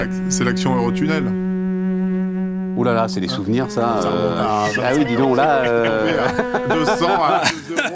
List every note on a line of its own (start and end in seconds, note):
0.01 3.61 F#3
3.62 4.80 G#3
4.80 5.99 A#3
5.99 7.19 B3